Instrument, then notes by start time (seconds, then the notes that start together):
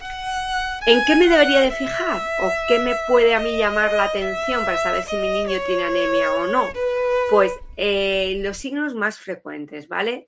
violin
0.00 F#5
0.81 G#5
1.23 F#5
1.69 E5
3.35 D#5
4.21 E5
5.07 D#5
5.47 C#5
6.74 B4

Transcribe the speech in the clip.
¿En qué me debería de fijar? ¿O qué me puede a mí llamar la atención para saber si mi niño tiene anemia o no? Pues eh, los signos más frecuentes, ¿vale?